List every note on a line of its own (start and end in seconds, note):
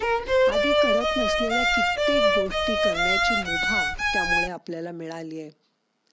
0.00 0.23 A#4
0.27 0.51 C5
0.51 1.00 D5
1.00 1.49 D#5
1.49 1.97 F5
1.97 2.46 D5
2.50 2.94 D#5
2.94 3.44 F5
3.45 3.94 F#5
3.98 4.48 G#5